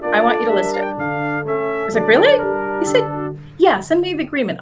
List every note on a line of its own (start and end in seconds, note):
0.00 0.26 A#3
0.00 1.44 D4
0.00 0.45 F4
0.00 0.48 D5
0.26 0.48 A3
0.45 0.95 G3
0.45 0.93 A#4
0.45 0.72 E5
0.73 0.81 F5
0.81 0.93 G5
0.97 1.44 D3
0.97 2.63 A4
0.97 1.46 F5
1.44 1.92 A3
1.44 1.92 C#4
1.44 1.94 E5
1.92 2.40 F#3
1.92 3.35 D4
1.92 2.38 D5
2.38 2.85 G3
2.38 2.85 A#4
2.63 3.10 G4
2.85 3.33 D3
2.85 3.33 A4
3.13 3.37 F#4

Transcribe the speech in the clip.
I want you to list it. I was like, really? He said, yeah, send me the agreement.